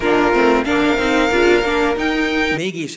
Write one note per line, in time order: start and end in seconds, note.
0.00 0.32 A#3
0.00 0.33 D4
0.00 0.66 F4
0.00 0.63 A#4
0.33 0.65 A3
0.33 0.65 C4
0.65 0.97 A#3
0.65 0.98 D4
0.65 2.58 A#4
0.65 1.95 F5
0.97 1.30 C4
0.97 1.30 D#4
1.31 1.63 D4
1.31 1.63 F4
1.63 1.96 A#3
1.63 1.96 D4
1.96 2.58 D#4
1.96 2.58 G5